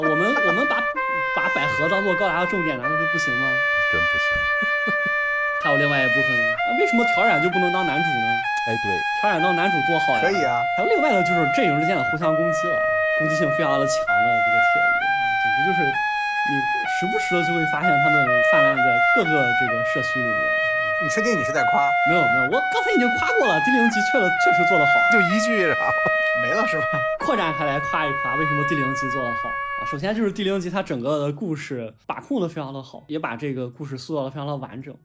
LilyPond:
\new Staff \with { instrumentName = "trumpet" } { \time 4/4 \tempo 4 = 64 d''4 c''2 d''4~ | d''2 dis''4 f''4 | g''4 gis''4 g''4 f''4~ | f''4 dis''2 f''4 |
g''4 gis''4 fis''4 f''8 dis''8 | f''8 fis''8 dis''2 f''4 | fis''4 gis''8 fis''8 f''4 dis''4~ | dis''4 cis''2. | }